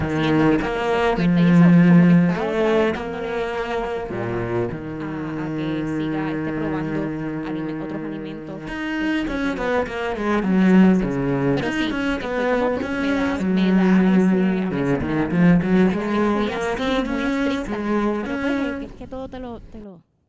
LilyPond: \new Staff \with { instrumentName = "cello" } { \time 4/4 \tempo 4 = 102 dis4 ais4 f2 | a4 ais2 ais,4 | dis1~ | dis2~ dis8. dis'4 cis'16~ |
cis'16 b8 ais8 gis8 fis4 cis4 dis'16~ | dis'16 cis'8 b4 cis'4 fis4~ fis16~ | fis4 cis8 dis8 f8 fis8 gis4 | ais8 c'8 cis'4 gis4 cis'4 | }